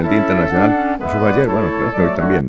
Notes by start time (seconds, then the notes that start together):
0.00 C#4 E4 A4 E5
0.49 D4 F#5
0.74 C#4
0.97 G#3 B3 B4 E5
1.20 D5
1.44 A3 E4 A4 C#5
1.92 F#3 D5
1.98 A3
2.16 D3 F#4 C#5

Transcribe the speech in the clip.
el Día Internacional. Eso fue ayer, bueno, creo que hoy también,